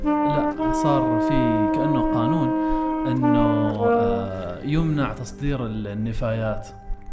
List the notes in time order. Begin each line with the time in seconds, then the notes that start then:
0.00 D4
0.55 D#4
3.19 D4
3.75 A#3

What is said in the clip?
لا صار في كأنه قانون أنه آه، يمنع تصدير النفايات.